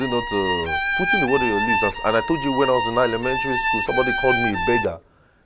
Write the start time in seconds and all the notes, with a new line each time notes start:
0.00 A#5
0.65 G5
1.27 A5
1.94 A#5
3.22 A5
3.88 G5
4.53 A5